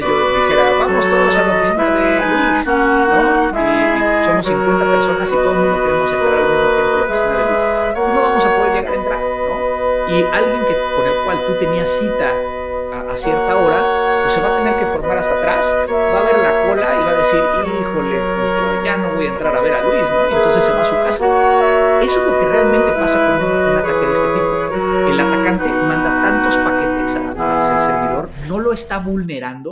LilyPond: <<
  \new Staff \with { instrumentName = "flute" } { \time 4/4 \tempo 4 = 68 d''4 cis''8 dis''8 e''8 gis''8 fis''4 | e''8 dis''8 cis''4 dis''2 | e''4 fis''4 dis''2~ | dis''2. fis''4~ |
fis''4 dis''4 e''4 dis''4 | cis''2 dis''4 e''4 | fis''8 e''8 dis''4 e''8 dis''8 cis''4~ | cis''4 b'2 gis'4 | }
  \new Staff \with { instrumentName = "oboe" } { \time 4/4 b'4 a'4 b'4 fis'4 | gis'4 ais'4 b'2~ | b'4 cis''4 b'2~ | b'2. cis''4~ |
cis''4 b'4 cis''4 b'4 | ais'2 b'2 | cis''4 b'2. | ais'4 fis'2 e'4 | }
  \new Staff \with { instrumentName = "clarinet" } { \time 4/4 fis'2 e'8 dis'8 cis'8 dis'8 | e'4 fis'2. | gis'4 fis'2.~ | fis'1~ |
fis'1~ | fis'2. gis'4 | fis'2 e'8 fis'8 gis'4 | fis'8 e'8 dis'2 b4 | }
  \new Staff \with { instrumentName = "bassoon" } { \time 4/4 b4 fis4 gis4 ais4 | gis4 fis4 b4 ais4 | gis4 ais4 b2~ | b2. ais4~ |
ais4 b4 ais4 b4 | fis2 b4 ais8 gis8 | ais4 b8 ais8 gis8 fis8 e4 | fis4 b,2 e4 | }
>>